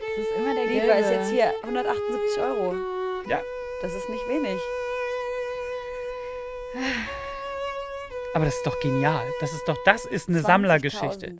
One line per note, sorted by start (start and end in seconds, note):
0.00 1.62 A4
1.65 2.71 G#4
2.71 3.24 F#4
3.24 7.03 B4
7.04 8.10 C#5
8.10 10.26 B4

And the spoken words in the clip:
Das ist immer der Lieber gelbe. ist jetzt hier 178 Euro. Ja. Das ist nicht wenig. Aber das ist doch genial. Das ist doch, das ist eine 20.000. Sammlergeschichte.